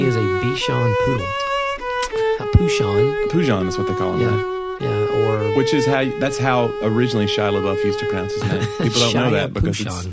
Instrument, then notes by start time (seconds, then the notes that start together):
violin
0.00 F#4
0.60 B4
1.18 C#5
1.79 B4
2.11 A4
2.40 G#4
3.59 F#4
4.79 G#4
5.39 A4
5.99 G#4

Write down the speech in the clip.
He is a Bichon poodle, a Pouchon. Pujan is what they call him. Yeah, right? Yeah. Or Which is how that's how originally Shia LaBeouf used to pronounce his name. People don't know that because it's